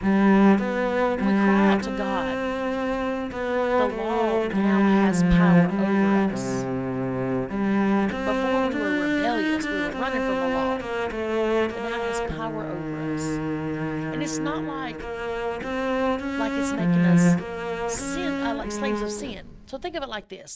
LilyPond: \new Staff \with { instrumentName = "cello" } { \time 4/4 \tempo 4 = 100 g4 b4 g4 c'4~ | c'4. b4 a4 g8~ | g8 f4 g4 c4.~ | c8 g4 c'4 d'4 dis'8 |
d'8 c'4. ais8 a4 ais8~ | ais8 dis2.~ dis8~ | dis4 ais4 c'4 cis'4 | f4 ais4 cis'4 gis4 | }